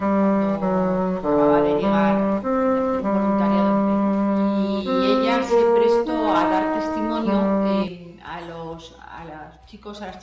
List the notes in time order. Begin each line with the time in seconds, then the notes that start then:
0.00 G3
0.60 F#3
1.22 D3
1.80 G3
2.42 C4
3.02 G3
4.84 C4
5.48 A#3
6.04 D#4
7.24 G3